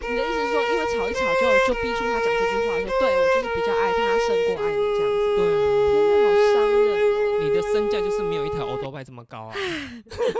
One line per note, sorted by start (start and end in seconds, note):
0.01 1.14 A#4
1.14 1.71 C5
1.71 2.86 A#4
2.88 3.43 C5
3.43 4.56 A#4
4.56 8.84 G#4